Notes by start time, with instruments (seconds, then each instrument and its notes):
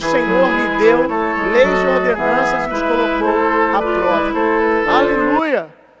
0.00 bassoon E3, clarinet E4, oboe G#4, flute B4
0.26 bassoon F#3
0.52 bassoon G#3
0.80 bassoon E3
1.08 bassoon A3, oboe A4, flute C#5
1.36 bassoon G#3
1.60 bassoon F#3, clarinet F#4, flute D#5
2.13 bassoon E3, clarinet B3, oboe G#4, flute E5
2.70 bassoon G#3, clarinet E4, oboe B4
3.22 bassoon A3, oboe A4, flute C5
3.76 oboe B4, flute D5
3.83 clarinet F4
4.06 bassoon G#3, clarinet E4
4.33 bassoon A3, oboe A4, flute C5
4.59 flute B4
4.83 bassoon D3, clarinet F4, flute C5
5.15 clarinet D4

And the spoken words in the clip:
Senhor lhe deu leis e ordenanças e os colocou à prova. Aleluia!